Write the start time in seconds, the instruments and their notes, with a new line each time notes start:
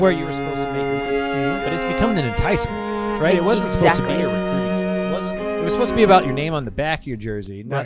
0.00 cello C#3, viola C#4, violin G#4 F5
1.05 cello C#4
1.63 cello C4
2.14 cello A#3, violin A#4
2.67 cello G#3
3.23 cello F#3, violin D#5
5.37 cello G#3, viola C4, violin G#4
5.87 violin F#4